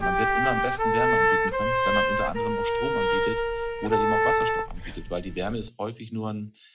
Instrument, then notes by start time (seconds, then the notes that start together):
oboe
0.00 G4
0.78 A4
1.51 C5
2.34 A#4
3.89 A4